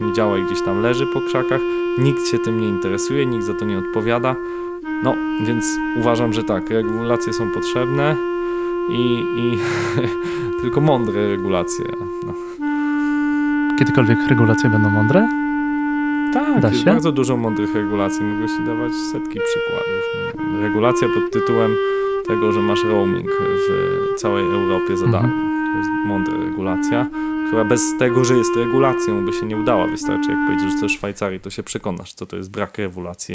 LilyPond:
\new Staff \with { instrumentName = "clarinet" } { \time 4/4 \tempo 4 = 62 f'1~ | f'4 dis'2 f'4~ | f'1~ | f'4 d'2.~ |
d'2 dis'2 | ais'4 dis'8 f'8 g'4 f'4 | g'4 f'4 dis'4. d'8 | dis'4 f'4. dis'8 d'4 | }